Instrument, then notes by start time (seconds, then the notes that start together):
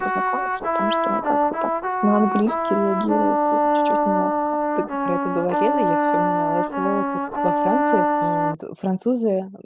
trombone
0.00 F#4
0.64 E4
1.23 D4
1.52 E4
1.82 F#4
2.47 E4
3.07 D4
4.88 C#4
5.51 D4
6.70 C#4
7.35 D4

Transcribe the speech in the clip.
познакомиться, потому что они как-то так на английский реагируют и чуть-чуть неловко. Ты про это говорила, я вспоминала свой опыт во Франции. Французы